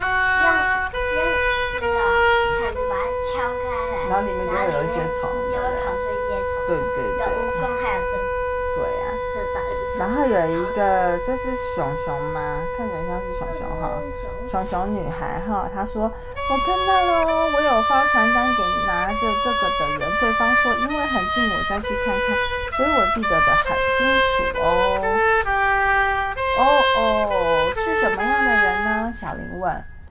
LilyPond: \new Staff \with { instrumentName = "oboe" } { \time 4/4 \tempo 4 = 66 fis'4 b'4 ais'4 b'4~ | b'1~ | b'1~ | b'1~ |
b'2 cis''4 d''4~ | d''4 cis''4 d''4 dis''4 | b'4 e''8 d''8 c''4 b'8 a'8 | g'4 c''4 b'8 a'8 gis'4 | }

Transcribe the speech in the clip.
用用那个铲子把它敲开来，然后里面就会有一些虫，就会跑出一些虫。对对对。有蜈蚣，还有针。对呀、啊，然后有一个，这是熊熊吗？看起来像是熊熊哈，熊熊女孩哈。她说：“我看到了哦，我有发传单给拿着这个的人。对方说因为很近，我再去看看，所以我记得的很清楚哦。”哦哦，是什么样的人呢？小林问。